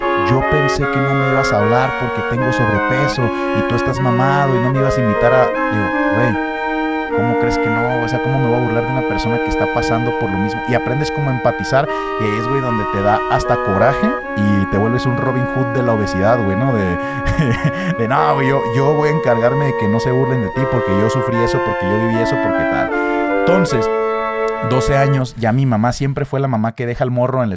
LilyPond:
<<
  \new Staff \with { instrumentName = "trumpet" } { \time 4/4 \tempo 4 = 76 cis''8 dis''8 f''4 fis''4 gis''8 fis''8 | gis''4 ais''4 dis''4 gis''4 | g''4 f''4 g''2~ | g''2. ais''4~ |
ais''4 gis''2.~ | gis''2. ais''4~ | ais''2. a''4~ | a''8 g''8 f''4 e''2 | }
  \new Staff \with { instrumentName = "flute" } { \time 4/4 gis'4 cis''2 c''4 | cis''2 c''2 | ais'1~ | ais'2. dis''4~ |
dis''2 cis''2~ | cis''1~ | cis''2 c''2 | e''4 a'8 b'8 cis''2 | }
  \new Staff \with { instrumentName = "clarinet" } { \time 4/4 f'8 fis'8 gis'4 ais'4 dis'4 | f'4 fis'4 gis'4 dis'4~ | dis'4 d'4 dis'2~ | dis'2. g'4 |
fis'2 f'2~ | f'1~ | f'2 g'4 f'4 | e'4 f'8 g'8 a'2 | }
  \new Staff \with { instrumentName = "bassoon" } { \time 4/4 cis4 cis'8 c'8 ais4 gis4 | cis'4 fis4 gis8 ais8 c'8 d'8 | dis'4 ais4 dis2~ | dis2. dis'4~ |
dis'4 b4 cis'2~ | cis'2. ais4~ | ais2 e'4 f'4 | cis'4 d'4 a2 | }
>>